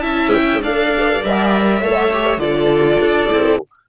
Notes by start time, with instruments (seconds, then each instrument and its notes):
0.00 cello C#4, viola E4, violin E5 A5
0.32 violin G5
0.61 cello D4, viola A4, violin D5 F5
1.23 cello G3, viola A#4, violin E5
1.81 cello A3, viola A4, violin C#5
2.12 viola G4
2.37 cello D3, viola F4, violin A4 D5
2.99 cello D4
3.30 cello C4, viola E4